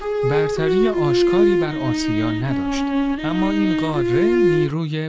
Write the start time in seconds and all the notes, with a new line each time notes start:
0.00 G#4
0.56 F#4
0.93 F4
1.67 D#4
2.47 C#4
3.17 D#4
3.93 F4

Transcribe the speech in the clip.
برتری آشکاری بر آسیا نداشت. اما این قاره نیروی